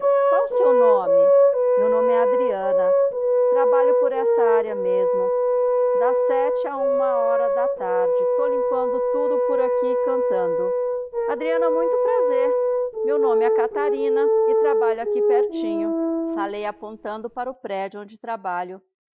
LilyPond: \new Staff \with { instrumentName = "horn" } { \time 4/4 \tempo 4 = 116 cis''4 b'4 cis''4 b'4~ | b'4 cis''4 b'2 | ais'4 b'2.~ | b'4 cis''2 b'4~ |
b'1~ | b'4. ais'8 b'2~ | b'4 a'4. gis'8 a'4~ | a'4 gis'4 e'2 | }